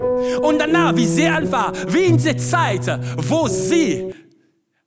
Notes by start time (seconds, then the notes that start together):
0.00 B3
0.68 E3
1.40 F#3
2.07 B2
3.46 F#3